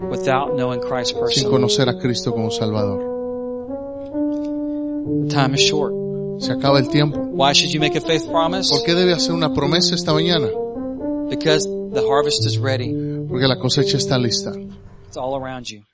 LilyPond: \new Staff \with { instrumentName = "tuba" } { \time 4/4 \tempo 4 = 131 fis4 b4. ais8 gis4 | fis4 ais4 b2 | cis'4 d'2 d4 | g2 c'8 d'8 e'8 c'8 |
f4 f'8 e'8 d'8 c'8 ais4 | c'4 f4 g8 a8 ais8 c'8 | d'4 g4 a4 a,4 | d4 fis4 g2 | }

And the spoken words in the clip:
without knowing Christ sin personally. conocer a Cristo como Salvador. The time is short. Se acaba el tiempo. Why should you make a faith promise? ¿Por qué debe hacer una promesa esta mañana? Because the harvest is ready. Porque la cosecha está lista. It's all around you.